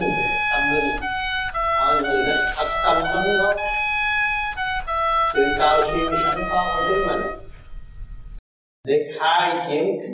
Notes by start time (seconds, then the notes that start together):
0.00 G#5
1.01 F#5
1.53 E5
2.03 F#5
2.58 E5
3.03 F#5
3.57 G#5
4.56 F#5
4.86 E5
5.34 F#5
5.59 E5
5.87 D#5
6.10 E5
6.35 D#5